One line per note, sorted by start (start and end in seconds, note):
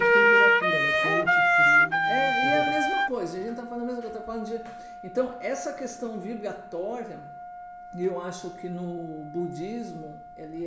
0.00 0.61 A#4
0.61 1.23 D#5
1.26 1.88 F5
1.90 3.11 G5
3.11 10.61 F5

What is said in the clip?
de temperatura, né? Quente, é, frio. É, e é a mesma coisa, a gente está falando a mesma coisa, tá falando de. Então, essa questão vibratória, eu acho que no budismo ele